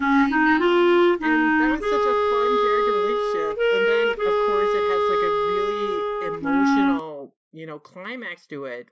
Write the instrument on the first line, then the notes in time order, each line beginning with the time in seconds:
clarinet
0.00 C#4
0.29 D#4
0.59 F4
1.19 D#4
1.79 G#4
3.56 A#4
4.16 G#4
6.41 C#4